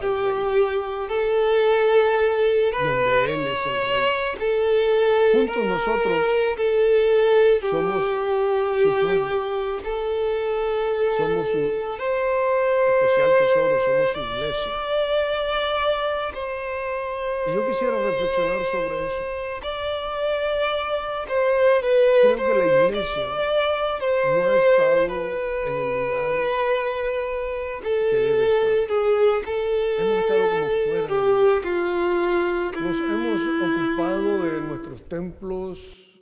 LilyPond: \new Staff \with { instrumentName = "violin" } { \time 4/4 \tempo 4 = 55 g'4 a'4. b'8 cis''4 | a'4 ais'4 a'4 g'4~ | g'4 a'2 c''4~ | c''4 d''2 c''4~ |
c''2 d''4. c''8 | b'8 c''8 d''4 c''4 b'4~ | b'4. a'4 gis'8 a'4~ | a'8 g'8 f'4 e'2 | }